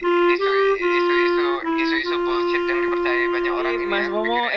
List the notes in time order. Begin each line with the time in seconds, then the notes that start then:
0.01 F4
0.37 G4
0.78 F4
1.61 E4
2.02 F4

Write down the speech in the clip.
isu isu isu isu isu bullshit yang dipercayai banyak orang Jadi ini Mas ya, Momo pikirnya